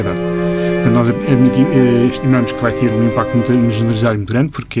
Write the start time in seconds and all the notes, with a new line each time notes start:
0.00 F3 F4 G#4 D5
1.05 G3 D4 G4 B4
2.07 C3 D#4 C5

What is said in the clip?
é dado. Portanto, nós admitimos, uh, estimamos que vai ter um impacto muito, generalizado muito grande, porque